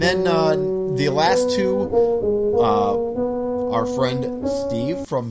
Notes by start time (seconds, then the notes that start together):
0.00 F#3
1.25 B3
1.91 A#3
2.21 G#3
2.52 A#3
3.15 B3
4.42 C#4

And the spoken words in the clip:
then uh, the last two, uh, our friend Steve from